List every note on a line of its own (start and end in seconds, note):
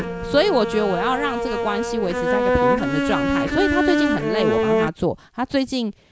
0.00 2.09 A#3
2.11 2.78 B3
2.78 3.48 C#4
3.49 4.19 D4
4.20 4.88 A3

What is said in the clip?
所以我觉得我要让这个关系维持在一个平衡的状态。所以他最近很累，我帮他做；他最近